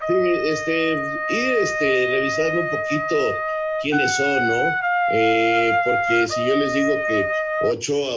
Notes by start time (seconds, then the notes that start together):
0.00 D#5
3.91 F#5
4.82 F5
6.29 D#5